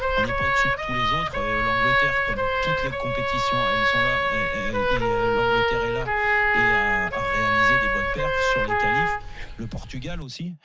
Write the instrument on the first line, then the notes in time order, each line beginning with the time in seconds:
oboe
0.00 C5
0.27 C#5
0.77 D#5
1.33 C#5
2.36 C5
2.91 C#5
4.73 B4
5.00 A#4
6.06 G#4
7.11 C#5
8.17 C5
8.68 G#4